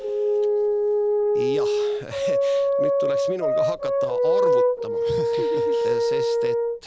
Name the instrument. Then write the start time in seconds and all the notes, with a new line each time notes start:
horn
0.00 G#4
2.09 C#5
3.40 D#5
3.78 C#5
4.08 B4
4.77 A#4